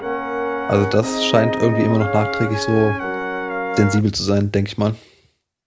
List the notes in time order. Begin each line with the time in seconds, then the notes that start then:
0.00 A#3 C#4 A#4 F#5
1.00 C4 D#4 G#4 D#5
1.99 C#4 F5
2.52 G#5
2.99 F#3 A#4 F#5
3.49 F5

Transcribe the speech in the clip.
Also das scheint irgendwie immer noch nachträglich so sensibel zu sein, denke ich mal.